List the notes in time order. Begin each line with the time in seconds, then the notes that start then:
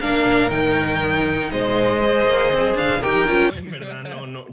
0.00 A#3 D4 A#4 F5
0.49 D#3 D#4 G5
1.50 G#3 C5 D#5
2.04 G#4
2.26 A#3
2.52 C4
2.74 D4 F5
3.00 D#4 G4 A#4 G5
3.27 C#4 F4